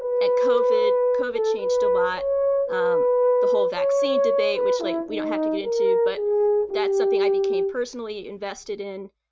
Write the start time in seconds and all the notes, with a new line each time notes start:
0.00 B4
1.34 A4
1.58 B4
2.14 C#5
2.67 B4
3.74 C#5
4.54 B4
4.80 E4
5.08 D#4
5.62 A#4
6.14 G#4
6.69 G4